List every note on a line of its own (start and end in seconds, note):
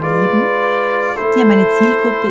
0.00 1.15 G#3
0.00 1.15 F4
0.00 1.14 B4
0.00 1.16 D5
1.14 2.30 A3
1.14 2.30 E4
1.14 2.29 A4
1.14 2.30 C5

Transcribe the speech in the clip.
lieben. Ja, meine Zielgruppe